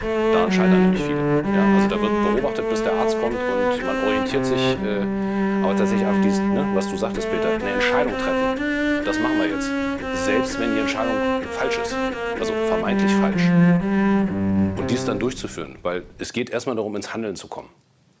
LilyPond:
\new Staff \with { instrumentName = "cello" } { \time 4/4 \tempo 4 = 126 a4 fis4 d4 g4 | gis4 a2 b4 | c'4 c4 g2~ | g2. a4 |
b4 c'4 d'4 dis'4 | cis'4 c'4 cis'4 c'4 | ais4 c'8 ais8 a4 g4 | f4 g4 g,4 c4 | }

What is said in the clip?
Daran scheitern nämlich viele. Ja, also da wird beobachtet, bis der Arzt kommt und man orientiert sich, äh, aber tatsächlich einfach dieses, ne, was du sagtest, Peter, eine Entscheidung treffen. Das machen wir jetzt. Selbst wenn die Entscheidung falsch ist, also vermeintlich falsch. Und dies dann durchzuführen, weil es geht erstmal darum, ins Handeln zu kommen.